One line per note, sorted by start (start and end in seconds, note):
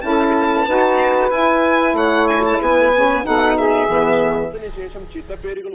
0.00 0.67 C#4
0.00 0.65 E4
0.00 0.65 A4
0.00 1.29 A5
0.65 1.30 D#4
0.65 1.30 F#4
0.65 1.94 B4
1.30 2.91 E4
1.30 1.93 E4
1.30 1.95 G#5
1.93 2.57 A3
1.93 2.59 C#5
1.93 2.28 F#5
2.28 2.44 G#5
2.44 2.60 A5
2.59 3.25 B3
2.59 3.24 B4
2.59 3.25 G#5
2.94 3.23 C#4
3.23 3.88 B2
3.23 3.87 D#4
3.23 3.56 A4
3.23 3.57 F#5
3.56 4.53 G#4
3.56 4.54 E5
3.88 4.52 E3
3.88 4.52 B3